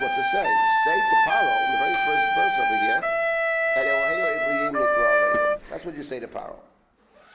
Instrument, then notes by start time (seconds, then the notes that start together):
trumpet
0.00 G5
0.43 A5
1.29 G5
3.02 E5
4.73 D5